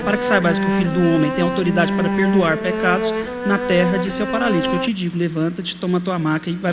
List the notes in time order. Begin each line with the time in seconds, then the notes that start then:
0.00 B3
0.43 G3
0.84 C4
1.63 G3
2.45 A3
3.25 B3
4.08 C4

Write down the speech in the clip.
Para que saibas que o filho do homem tem autoridade para perdoar pecados na terra, disse ao paralítico: Eu te digo, levanta-te, toma a tua maca e vai